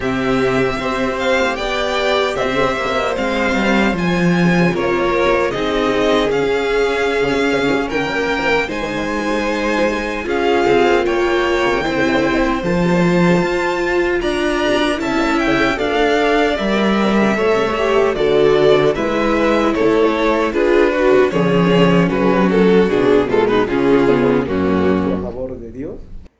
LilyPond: <<
  \new Staff \with { instrumentName = "violin" } { \time 4/4 \tempo 4 = 76 e''4. f''8 g''4 e''4 | f''4 gis''4 cis''4 dis''4 | f''2 g''4 gis''4~ | gis''4 f''4 g''2 |
a''2 ais''4 a''8 g''8 | f''4 e''2 d''4 | e''4 cis''4 b'4 cis''4 | b'8 a'8 gis'8 a'16 b'16 gis'4 fis'4 | }
  \new Staff \with { instrumentName = "violin" } { \time 4/4 g'4 c''4 d''4 c''4~ | c''2 ais'4 gis'4~ | gis'2 ais'4 c''4~ | c''4 gis'4 cis''4 c''4~ |
c''2 d''4 e''4 | d''2 cis''4 a'4 | b'4 a'4 gis'8 fis'8 gis'4 | fis'4. f'16 dis'16 f'4 cis'4 | }
  \new Staff \with { instrumentName = "viola" } { \time 4/4 c'4 g'2. | c'4 f'2 dis'4 | cis'2. dis'4~ | dis'4 f'2 e'4 |
f'2. e'4 | a'4 ais'4 a'8 g'8 fis'4 | e'2 f'8 fis'8 cis'4~ | cis'4 d'8 gis8 cis'8 b8 ais4 | }
  \new Staff \with { instrumentName = "cello" } { \time 4/4 c4 c'4 b4 c'8 ais8 | gis8 g8 f4 ais4 c'4 | cis'2 ais4 gis4~ | gis4 cis'8 c'8 ais4 c'4 |
f4 f'4 d'4 cis'4 | d'4 g4 a4 d4 | gis4 a4 d'4 f4 | fis4 b,4 cis4 fis,4 | }
>>